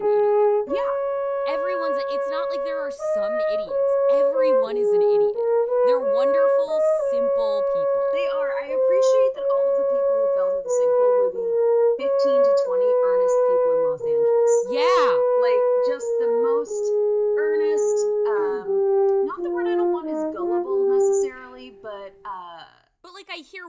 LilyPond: \new Staff \with { instrumentName = "horn" } { \time 4/4 \tempo 4 = 90 gis'4 cis''2.~ | cis''8 dis''4 cis''4 c''8 gis'4 | ais'8 b'8 cis''4 dis''8 cis''4.~ | cis''4 c''4 cis''2 |
b'4 ais'4 cis''4 b'4~ | b'4 ais'4 b'2 | ais'4 gis'2. | g'4 f'4 dis'8 f'8 g'4 | }